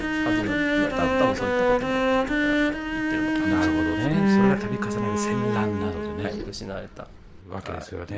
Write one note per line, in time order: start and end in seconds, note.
0.00 0.46 D#4
0.47 0.90 D4
0.90 1.36 C4
1.38 1.81 B3
1.81 2.27 C4
2.28 2.73 D4
2.73 4.10 D#4
4.11 4.56 G3
4.56 6.39 G#3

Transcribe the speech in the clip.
はずなんです。だた多分そういったことも、あ言ってるのかもしれな。ないるほどね。それが度重なる戦乱などでね、はい、失われた。わけですよね。